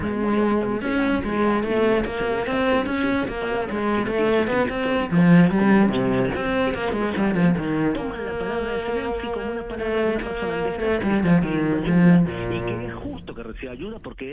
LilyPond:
\new Staff \with { instrumentName = "cello" } { \time 4/4 \tempo 4 = 147 gis2 cis'4 gis4 | a4 ais4 c'4 cis'4 | ais4 gis4 a4 b8 c'8~ | c'8 f4 g4 c4 c'8~ |
c'8 ais8 gis8 g8 f8 dis4 ais8~ | ais1 | a4 ais4. a8 g8 f8 | dis4 f4 ais,2 | }